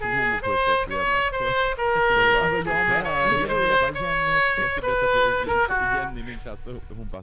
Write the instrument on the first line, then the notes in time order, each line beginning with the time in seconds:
oboe
0.00 G#4
0.42 C5
0.90 C#5
1.32 C5
1.77 A#4
2.65 G#4
3.04 C#5
3.48 C5
3.94 C#5
4.82 B4
5.46 A#4
5.68 F#4